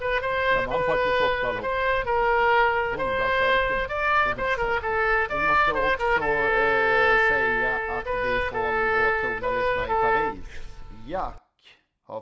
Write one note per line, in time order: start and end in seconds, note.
0.00 0.21 B4
0.21 0.67 C5
0.70 1.62 B4
1.62 2.05 C5
2.05 2.97 A#4
2.97 3.88 C5
3.88 4.34 D5
4.37 4.57 C5
4.57 4.80 A#4
4.82 5.28 A4
5.29 5.74 D5
5.74 5.97 C5
5.99 6.20 A#4
6.20 8.05 A4
8.05 8.51 B4
8.53 9.41 A4
9.41 9.87 B4
9.87 10.34 A4